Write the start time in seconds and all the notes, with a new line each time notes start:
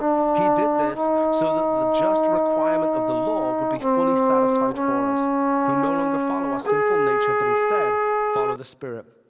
0.00 D4
0.94 D#4
3.80 C4
4.74 C#4
6.65 G#4